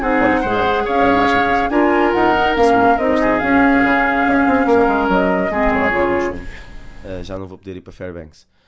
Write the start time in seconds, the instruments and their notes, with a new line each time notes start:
0.00 bassoon C4, clarinet D#4, oboe G#4, flute F#5
0.40 bassoon G#3, clarinet G#4, oboe C5
0.85 bassoon C#4, oboe C#5, flute F5
1.69 bassoon D4, clarinet F4, oboe A#4, flute G#5
2.12 bassoon D#4, flute F#5
2.35 clarinet D#4
2.55 bassoon A#3, clarinet C#4, flute F5
2.97 bassoon C4, clarinet D#4, flute D#5
3.20 oboe G#4
3.39 clarinet C#4, bassoon C#4, flute F5
3.83 bassoon C#3
4.26 bassoon C#4
4.47 bassoon C4
4.65 bassoon A#3, oboe A#4
4.87 bassoon G#3
5.08 bassoon F#3, flute D#5
5.50 bassoon G#3, clarinet C4, oboe G#4
5.74 flute C#5
5.90 bassoon C#3, clarinet F4